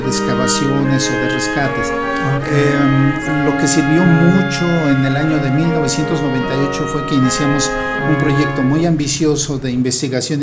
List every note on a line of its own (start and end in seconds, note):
0.00 0.80 G3
0.00 1.60 D#4
0.00 0.80 A#4
0.00 0.83 D#5
0.82 1.62 G#3
0.82 2.01 G#4
0.82 1.62 C5
1.62 2.42 A#3
1.62 2.40 C#4
1.62 2.40 C#5
2.01 2.40 G4
2.40 3.20 C4
2.40 3.20 D#4
2.40 5.60 G#4
2.40 3.20 D#5
3.20 3.99 C#4
3.20 7.22 C#4
3.20 6.42 F5
3.99 4.79 C#3
4.80 5.20 C#4
5.23 5.60 C4
5.60 6.00 A#3
5.60 7.21 A#4
6.01 6.41 G#3
6.41 7.21 F#3
6.41 8.02 D#5
7.21 7.98 G#3
7.21 8.01 C4
7.21 8.81 G#4
7.98 8.78 C#3
7.98 8.81 F4
7.98 8.82 C#5